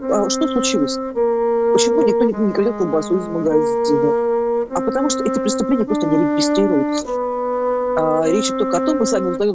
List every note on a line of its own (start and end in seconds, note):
0.00 1.14 C4
1.14 2.30 A#3
2.30 3.48 G#3
3.48 4.65 A#3
4.68 5.86 C4
5.86 7.04 D4
7.05 8.22 B3
8.22 9.40 C4